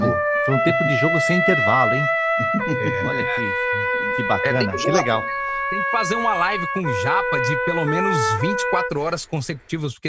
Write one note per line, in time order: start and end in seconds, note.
0.00 0.50 D5
0.50 2.59 E5
2.59 4.70 B4
4.71 6.81 C#5
6.83 7.86 B4
7.86 8.39 A4
8.39 8.92 B4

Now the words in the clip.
né? Foi um tempo de jogo sem intervalo, hein? Olha que, que bacana, É, tem que legal. Tem que fazer uma live com o Japa de pelo menos 24 horas consecutivas, porque